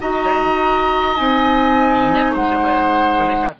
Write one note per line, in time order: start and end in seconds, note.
0.00 1.18 D#4
0.00 1.15 F#4
0.00 2.33 D#5
0.00 1.16 A#5
1.15 2.35 C4
1.15 3.49 D#4
1.15 2.34 G#5
2.33 3.49 G#3
2.33 3.49 C5
2.33 3.49 F#5